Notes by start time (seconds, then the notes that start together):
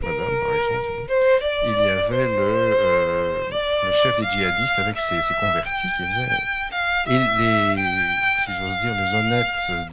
0.02 A#4
1.08 C5
1.41 D5
2.11 C5
3.51 D5
4.21 F5
4.95 E5
5.65 G5
6.71 F5
7.06 E5
7.76 G5
8.46 F5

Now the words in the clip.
madame, par exemple, c'est nous, il y avait le, chef des djihadistes avec ses, convertis qui faisait. Et les, si j'ose dire, les honnêtes